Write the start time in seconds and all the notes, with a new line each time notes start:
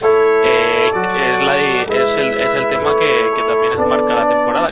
0.00 A3 E4 A4 C#5
0.92 F#3 F#4 D5
1.85 G#3 E4 B4 E5
2.79 A3 C#5
3.31 A4
3.75 B3 D4 D5
4.24 D5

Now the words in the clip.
Eh, es, la, es, el, es el tema que, que también es marca la temporada,